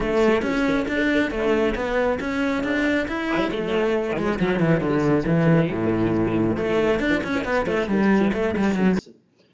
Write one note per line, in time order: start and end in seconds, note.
0.00 0.42 A3
0.42 0.85 C#4
0.88 1.30 D4
1.30 1.74 A3
1.75 2.18 B3
2.20 2.63 C#4
2.63 3.07 D4
3.08 3.51 E4
3.51 4.16 A3
4.17 4.39 G#3
4.39 4.59 F#3
4.59 4.80 E3
4.80 5.24 D3
5.26 5.69 E3
5.70 6.56 A2
6.56 6.99 A3
6.99 7.21 D4
7.23 7.44 C#4
7.44 7.66 B3
7.66 7.87 A3
7.87 8.31 G3
8.33 8.55 A3
8.56 8.75 G3
8.75 8.97 F#3